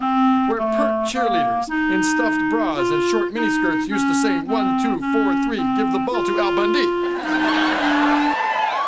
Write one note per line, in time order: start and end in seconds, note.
0.00 0.55 C4
0.56 1.12 A3
1.14 1.67 A#3
1.67 2.75 D#4
2.75 3.31 F4
3.34 3.88 D#4
3.88 4.43 C#4
4.45 4.98 C4
4.98 5.54 C#4
5.54 6.10 C4
6.11 7.21 F4
7.21 7.77 D#4
7.78 8.34 D4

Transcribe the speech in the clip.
Where pert cheerleaders in stuffed bras and short miniskirts used to sing one, two, four, three, give the ball to Al Bundy.